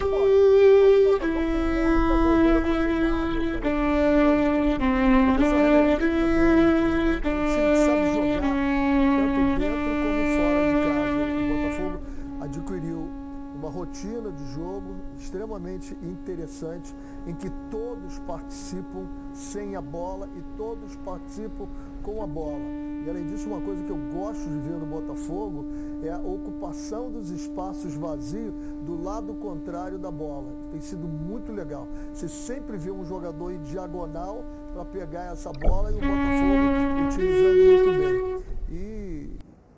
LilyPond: \new Staff \with { instrumentName = "viola" } { \time 4/4 \tempo 4 = 50 g'4 e'2 d'4 | c'8 d'8 e'4 d'4 cis'4 | d'2 cis'2~ | cis'1~ |
cis'2~ cis'8 d'4.~ | d'1~ | d'1~ | d'2 cis'4 fis'4 | }